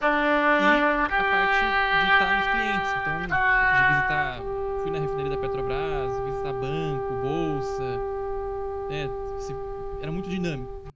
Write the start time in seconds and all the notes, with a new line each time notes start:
0.01 D4
1.09 G4
3.30 F#4
4.36 G4